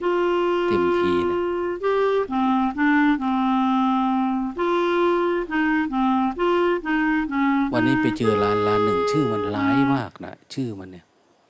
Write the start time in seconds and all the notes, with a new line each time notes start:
0.01 F4
1.80 G4
2.27 C4
2.75 D4
3.18 C4
4.55 F4
5.47 D#4
5.88 C4
6.35 F4
6.81 D#4
7.27 C#4
7.70 D#4
8.21 G#4
9.53 C#4